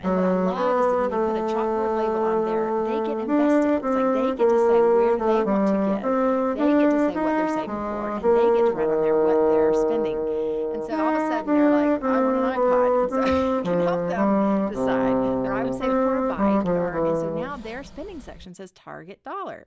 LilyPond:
\new Staff \with { instrumentName = "bassoon" } { \time 4/4 \tempo 4 = 110 fis4 b4 a2~ | a2 d'4 c'4 | ais4. a8 g4 c'4 | d'4 dis'4 gis4 ais4 |
dis1 | dis'4 d'4 c'4 b4 | c'4 f4 g4 c4~ | c4 c'4 g8 f8 e4 | }